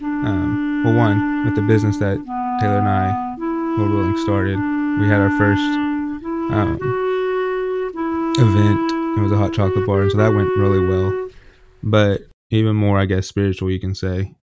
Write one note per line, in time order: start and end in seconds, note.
0.00 2.24 D4
2.24 3.37 B3
3.37 4.50 E4
4.50 6.20 D4
6.20 6.77 E4
6.77 7.90 F#4
7.93 9.58 E4
9.58 9.86 F#4
9.90 10.14 G4
10.14 11.27 F#4